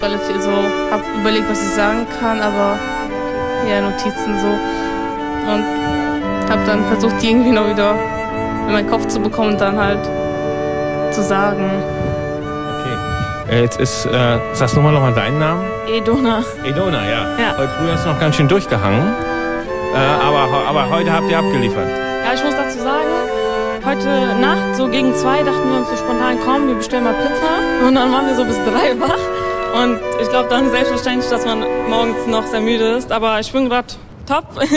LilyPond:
<<
  \new Staff \with { instrumentName = "violin" } { \time 4/4 \tempo 4 = 58 d''4 e''4 fis''4 g''4~ | g''4 fis''4 e''8 fis''16 g''16 e''4~ | e''4 d''2. | fis''4 e''2. |
fis''2 g''4 a''4 | ais''4 g''4 fis''4 g''4 | a''2 g''4 fis''4 | e''4 d''8 cis''8 b'2 | }
  \new Staff \with { instrumentName = "saxophone" } { \time 4/4 a'2. b'4 | a'2 b'4 a'4~ | a'8 g'8 fis'2. | d''4 cis''2. |
d''2. c''4 | b'4 e''4 d''8 c''8 b'4 | d''4. cis''8 b'4 a'8 b'8 | cis''4 b'4 fis'2 | }
  \new Staff \with { instrumentName = "viola" } { \time 4/4 fis'4 e'4 d'2 | e'4 d'2. | cis'4 a2. | a'1~ |
a'2 d'8 e'8 fis'4 | g'2 a'4 g'4 | fis'4 e'4 d'8 e'8 fis'4~ | fis'4. e'8 d'2 | }
  \new Staff \with { instrumentName = "cello" } { \time 4/4 d'4 cis'4 c'4 b4 | cis'4 d'4 g4 a4 | a,4 d2.~ | d4 a2. |
d'4 c'4 b4 a4 | g4 c'4 b8 a8 g4 | d4 a4 b8 cis'8 d'4 | ais4 b2. | }
>>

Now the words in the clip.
relativ so, habe überlegt, was ich sagen kann, aber so Notizen. ja Notizen so und habe dann versucht, die irgendwie noch wieder in meinen Kopf zu bekommen und dann halt zu sagen. Okay. Äh, Jetzt ist, äh, sagst du mal nochmal deinen Namen? Edona. Edona, ja. Ja. Heute früh hast du noch ganz schön durchgehangen. Äh, aber, aber heute habt ihr abgeliefert. Ja, ich muss dazu sagen, heute Nacht, so gegen zwei, dachten wir uns so spontan, komm, wir bestellen mal Pizza. Und dann waren wir so bis drei wach. Und ich glaube, dann selbstverständlich, dass man morgens noch sehr müde ist. Aber ich bin gerade top